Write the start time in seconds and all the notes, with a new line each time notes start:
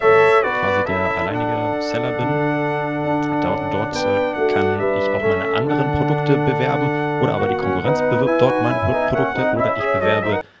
0.00 A3 A4 C#5 E5
0.42 B3 F#4 B4 D5
0.86 C#4 E4 A4 E5
1.28 D4 F#5
2.20 D3
3.03 D4
3.47 C#4
3.92 B3 B4 G5
4.33 A3 F#4 F#5
4.78 G3 B4 E5
5.21 A3 C#4 A4
5.64 D3 D4 F#5
7.37 A#3 F#4
7.61 C#4
7.81 B3 D#4 B4
8.25 E4 G#5
8.46 D#4 F#4
8.67 C#4 E4 E5
8.91 B3 D#4
9.12 A#3 C#4 F#5
9.34 C4 D#4 D#5
9.55 C#4 E4 E5
9.78 G#4 C#5
10.00 F#3 A4 D#5
10.22 D#4 C5 E5
10.32 A#4 F#5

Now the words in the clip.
äh, quasi der alleinige Seller bin Dort äh, kann ich auch meine anderen Produkte bewerben oder aber die Konkurrenz bewirbt dort meine Produkte oder ich bewerbe